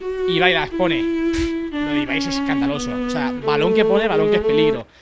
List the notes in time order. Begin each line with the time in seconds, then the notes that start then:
0.01 F#4
0.71 E4
1.72 D4
2.06 C#4
2.72 B3
3.42 A3
4.10 G#3
4.41 A3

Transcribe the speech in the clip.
Ibai las pone. Lo de Ibai es escandaloso. O sea, balón que pone, balón que es peligro.